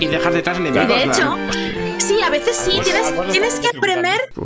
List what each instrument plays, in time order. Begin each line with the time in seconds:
0.00 cello C3, viola E4, violin G4 C5
0.43 cello C4, viola G4, violin C5 E5
0.65 cello A#3
0.86 cello A3, viola C4, violin F5
1.28 cello G3, viola D4, violin A#4 G5
1.52 viola E4
1.72 cello F3, viola F4, violin A4 A5
1.92 cello G3, violin A#4
2.16 cello A3, violin C5
2.35 cello A#3, violin D5 G5
2.58 cello B3
2.77 cello C4, viola E4, violin C5
3.21 cello B3, viola D4, violin D5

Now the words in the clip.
y dejar detrás Y enemigos. de la- hecho, sí, a veces sí, tienes, tienes que aprender,